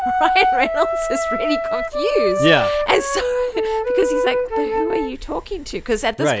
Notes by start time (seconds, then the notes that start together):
0.00 F#5
0.63 E5
1.91 D5
2.88 C#5
3.18 B4
3.53 A4
3.84 B4
4.50 A4